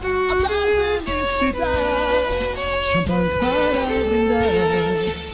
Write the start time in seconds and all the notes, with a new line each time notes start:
0.02 F#4
0.48 G#4
1.05 C#5
1.53 B4
2.55 C#5
3.09 B4
3.87 A4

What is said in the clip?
a dar felicidad. Champán para brindar,